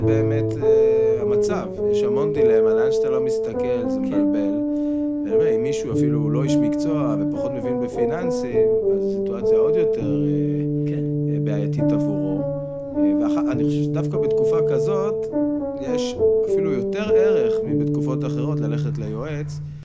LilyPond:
\new Staff \with { instrumentName = "tuba" } { \time 4/4 \tempo 4 = 102 a,4 a4 gis8 fis8 gis4 | a2 b8 c'8 d'4~ | d'4 a4 d4 d'4~ | d'8 cis'8 b8 ais8 b8 a8 g4 |
a4 d2. | d'4 cis'4 d'4 d4 | a2 d'8 cis'8 b8 a8 | g4 a4 d2 | }